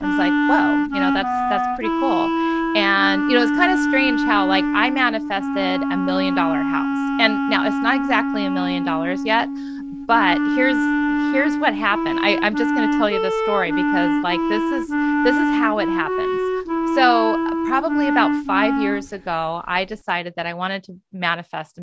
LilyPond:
\new Staff \with { instrumentName = "clarinet" } { \time 4/4 \tempo 4 = 101 d'4. cis'8 b4 e'4~ | e'4 d'2.~ | d'4 cis'2.~ | cis'1~ |
cis'4 d'2. | e'4 d'4 a'4 d'4 | e'4 d'4. e'8 fis'4 | e'2 d'4 cis'4 | }